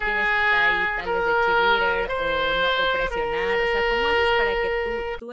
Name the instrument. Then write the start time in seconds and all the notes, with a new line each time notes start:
oboe
0.00 G#4
1.05 A#4
2.08 C5
3.10 A#4